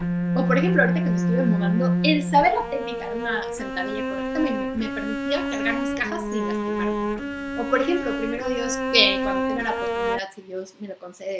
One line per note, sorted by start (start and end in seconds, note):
0.00 2.40 F3
2.42 3.58 A#3
3.58 4.78 C4
4.81 6.01 C#4
6.02 7.18 G#3
7.18 8.38 C#4
8.40 9.60 C4
9.61 10.19 A#3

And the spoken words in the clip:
O por ejemplo, ahorita que me estuve mudando, el saber la técnica de una sentadilla correcta me, me permitía cargar mis cajas sin lastimarme. O por ejemplo, primero Dios, que cuando tenga la oportunidad, si Dios me lo concede,